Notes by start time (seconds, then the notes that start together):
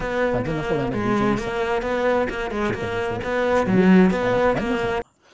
0.00 B3
0.46 A#3
0.93 G#3
1.37 A#3
1.82 B3
2.29 A#3
2.50 G#3
2.74 A#3
3.23 B3
3.66 F#3
4.11 B3
4.58 A#3